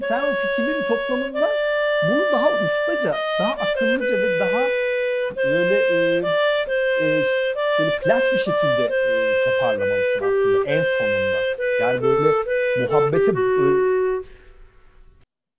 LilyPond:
\new Staff \with { instrumentName = "clarinet" } { \time 4/4 \tempo 4 = 135 cis''2. d''4~ | d''2. dis''4 | d''8 c''8 b'2. | c''2 d''4 c''4~ |
c''4 d''4 c''4 d''4 | c''2 b'4 g'4 | c''2 b'4 a'4 | b'4 a'8 g'8 fis'2 | }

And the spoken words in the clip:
Sen o fikirlerin toplamında bunu daha ustaca, daha akıllıca ve daha böyle e, e, böyle klas bir şekilde e, toparlamalısın aslında en sonunda. Yani böyle muhabbete böyle